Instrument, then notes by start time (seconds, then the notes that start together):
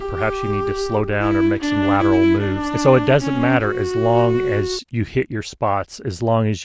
viola
0.00 G4
1.19 E4
1.61 D4
1.99 E4
2.39 D4
3.19 C#4
3.61 F#4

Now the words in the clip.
perhaps you need to slow down or make some lateral moves. And so it doesn't matter as long as you hit your spots, as long as